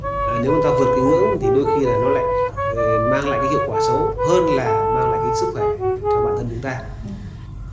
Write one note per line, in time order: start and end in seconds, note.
0.00 0.44 C#5
0.44 1.37 B4
1.37 1.60 G4
1.62 1.82 A4
1.82 2.51 B4
2.54 2.74 C#5
2.74 3.20 D5
3.22 3.68 C#5
3.68 4.14 A4
4.15 4.61 B4
4.61 5.54 A4
5.54 5.75 G#4
5.75 5.98 F#4
5.99 6.45 G#4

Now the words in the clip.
À, nếu mà ta vượt cái ngưỡng thì đôi khi là nó lại uh, mang lại cái hiệu quả xấu hơn là mang lại cái sức khỏe cho bản thân chúng ta. Ừ.